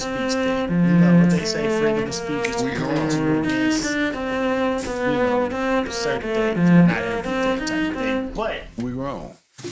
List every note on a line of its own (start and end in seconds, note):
0.00 0.68 C4
0.68 1.37 F3
1.39 2.06 A3
2.06 2.75 A#3
2.77 3.44 D#3
3.44 3.78 D#4
3.82 4.13 D4
4.13 4.82 C4
4.86 5.51 B3
5.51 5.85 C4
5.86 6.21 A#3
6.22 6.55 A3
6.55 6.90 F3
6.92 7.24 A#3
7.24 7.58 C4
7.59 7.93 D#4
7.94 8.28 C4